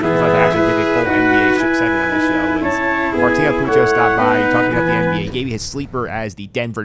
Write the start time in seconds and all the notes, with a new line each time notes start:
0.00 E3 B3 G#4 E5
0.53 E4 G#4 B4
1.05 D#4 F#4 F#5
1.57 E4 G#5
2.08 D#4
2.61 C#4 C#5 A5
3.12 B3 G#4 G#5
3.65 A3 C#5 F#5
4.17 B3 D#4 B4
4.71 E3 B3 G#5